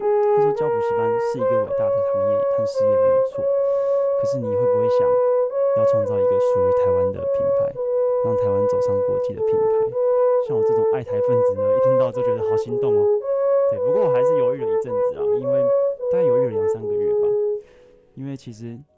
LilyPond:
\new Staff \with { instrumentName = "horn" } { \time 4/4 \tempo 4 = 109 gis'4 ais'4. c''8 cis''4~ | cis''4 c''4 cis''2 | b'2 cis''4 b'4~ | b'4 cis''4 b'2~ |
b'4 a'4 b'4 a'4 | b'4 c''4 b'8 a'8 gis'4 | cis''4 b'4. a'8 b'8 gis'8 | cis''4 b'4 a'8 gis'4. | }